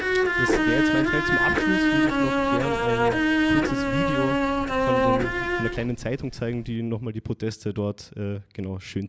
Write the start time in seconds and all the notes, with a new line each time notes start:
0.00 F#4
0.26 F4
0.56 D#4
1.04 F4
1.58 D#4
2.09 C#4
2.60 A#3
3.12 D#4
3.65 C#4
4.67 C4
5.22 F4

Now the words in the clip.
das wäre jetzt mein Teil. Zum Abschluss würde ich noch gern ein kurzes Video von, den, von der kleinen Zeitung zeigen, die nochmal die Proteste dort äh, genau schön